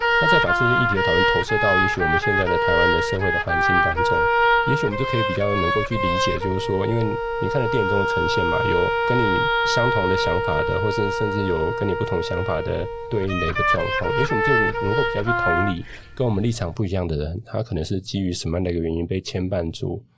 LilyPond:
\new Staff \with { instrumentName = "oboe" } { \time 4/4 \tempo 4 = 122 ais'4 f'4 ais'4 gis'4 | g'8 gis'8 ais'4. gis'8 g'4 | ais'2 c''4 cis''4 | c''4 ais'2.~ |
ais'1~ | ais'1~ | ais'2. dis''8 d''8 | c''8 ais'8 a'4 ais'4 f'4 | }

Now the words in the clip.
那再把这些议题的讨论投射到也许我们现在的台湾的社会的环境当中，也许我们就可以比较能够去理解，就是说，因为你看了电影中的呈现嘛，有跟你相同的想法的，或是甚至有跟你不同想法的对应的一个状况，也许我们就能够比较去同理跟我们立场不一样的人，他可能是基于什么样的一个原因被牵绊住。